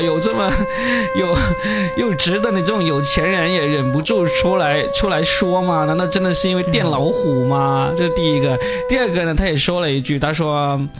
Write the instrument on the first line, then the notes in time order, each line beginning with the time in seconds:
horn
0.00 C5
2.29 C#5
4.07 C5
4.62 C#5
6.94 B4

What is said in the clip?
有这么有又值得你这种有钱人也忍不住出来出来说吗？难道真的是因为电老虎吗？这是第一个。第二个呢，他也说了一句，他说